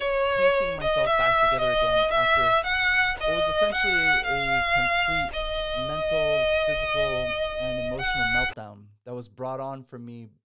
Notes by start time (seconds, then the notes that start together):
0.00 C#5
0.81 D#5
1.06 E5
1.58 D#5
2.10 E5
2.63 F#5
3.20 D#5
3.71 F#5
4.23 F5
5.32 D#5
7.98 F#5